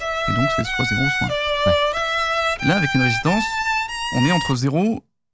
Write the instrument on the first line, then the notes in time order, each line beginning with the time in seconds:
violin
0.00 E5
0.64 F#5
1.29 D5
1.93 E5
2.58 G5
3.25 A5
3.88 A#5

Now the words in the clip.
et donc c'est soit 0, soit 1. Ouais. Et là, avec une résistance, on est entre 0,